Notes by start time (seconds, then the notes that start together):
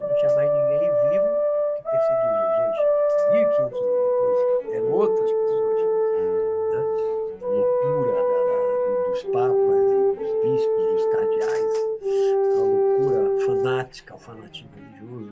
0.00 D5
1.85 E5
2.77 D5
3.71 B4
4.64 A4
7.41 B4
9.24 G4
10.17 A4
12.01 G4